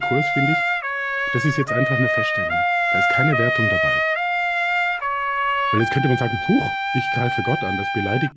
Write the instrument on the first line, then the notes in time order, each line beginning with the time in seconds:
trumpet
0.00 F5
0.82 C#5
1.67 D#5
2.49 F5
3.32 D#5
4.15 F5
5.00 C#5
5.79 G5